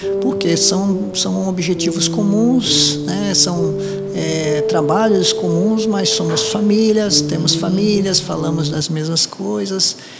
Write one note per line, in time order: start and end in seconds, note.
0.00 0.87 G3
0.87 1.74 F#3
1.74 2.62 E3
2.66 3.54 D3
3.55 4.41 G3
4.41 7.05 A3
7.07 7.47 D3
7.47 7.91 E3
7.93 8.35 F#3
8.35 8.79 D3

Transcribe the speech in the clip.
porque são são objetivos comuns, né? São é, trabalhos comuns, mas somos famílias, temos famílias, falamos das mesmas coisas,